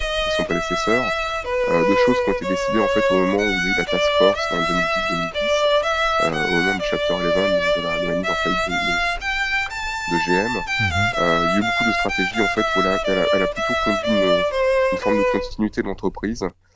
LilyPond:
\new Staff \with { instrumentName = "violin" } { \time 4/4 \tempo 4 = 124 dis''4 e''2 b'4~ | b'4 cis''2 fis''4 | d''4 e''2 d''4 | e''4 fis''4 d''2~ |
d''4 e''4 f''4 g''4 | a''2 g''8 f''8 e''4 | f''4 g''8 f''8 e''4 d''4 | e''4 d''4 c''4 b'4 | }